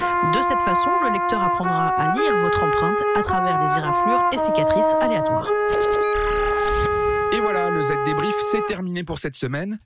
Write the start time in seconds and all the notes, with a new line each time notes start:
0.00 F4
1.63 F#4
2.16 G#4
3.27 F#4
3.82 F4
4.34 D#4
5.45 G#4